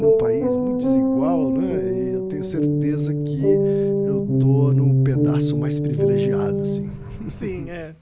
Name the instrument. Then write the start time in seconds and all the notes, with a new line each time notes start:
tuba
0.00 A3
0.41 B3
0.82 C4
1.69 F#3
2.53 D3
3.42 G3
4.27 C3
5.13 D3
5.96 G3